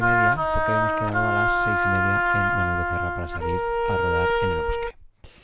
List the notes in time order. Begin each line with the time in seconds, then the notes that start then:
0.00 F4
0.36 D#4
1.13 F4
3.40 A#4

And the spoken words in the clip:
y media porque habíamos quedado a las 6 y media en Manuel Becerra para salir a rodar en el bosque.